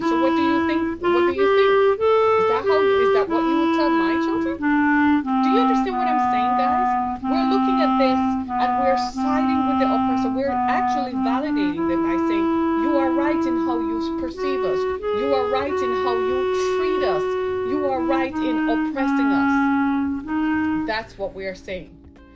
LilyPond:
\new Staff \with { instrumentName = "clarinet" } { \time 4/4 \tempo 4 = 92 e'4. f'8 g'4 a'4 | g'4 e'2 d'4 | c'4 b2 c'4~ | c'4 b4 c'2 |
b4 c'8 d'8 e'2~ | e'2 fis'4 gis'4 | fis'2.~ fis'8 e'8 | dis'4 cis'2 dis'4 | }